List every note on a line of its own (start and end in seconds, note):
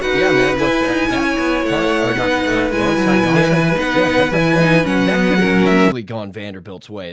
0.00 0.56 D#4
0.00 0.54 F#4
0.00 1.08 B4
0.00 0.54 F#5
0.57 2.17 E4
0.57 0.83 E4
0.57 1.65 G#5
0.83 1.09 D#4
1.09 1.36 C#4
1.09 2.17 C#5
1.38 1.62 B3
1.62 2.16 A3
1.62 2.71 F#5
2.17 2.44 B3
2.17 2.71 D#4
2.17 5.38 B4
2.45 2.70 A3
2.70 2.97 G#3
2.70 3.75 E4
2.70 3.78 G#5
2.97 3.24 F#3
3.24 3.77 E3
3.75 4.31 B3
3.75 4.28 D#4
3.75 4.32 F#5
4.31 4.85 E3
4.31 4.59 E4
4.31 4.85 G#5
4.59 4.83 D#4
4.83 5.92 F#3
4.83 5.10 C#4
4.83 5.65 F#5
5.12 5.39 B3
5.40 5.92 C#4
5.40 5.92 A#4
5.65 5.92 E5